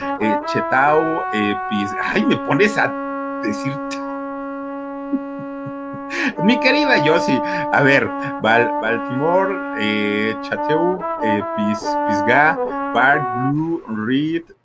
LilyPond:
\new Staff \with { instrumentName = "trombone" } { \time 4/4 \tempo 4 = 142 cis'8 d'8 e'4 fis'2~ | fis'4 cis'2.~ | cis'1~ | cis'2. d'4~ |
d'2. cis'4 | d'4 cis'2.~ | cis'4 d'4 e'8 d'8 e'4 | d'4. cis'16 b16 cis'4 fis'4 | }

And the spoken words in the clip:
eh, Chetao, eh, ay, me pones a decir Mi querida Josie, a ver, Baltimore, eh, Chateau, eh, Pisgah, Park, Blue, Reed,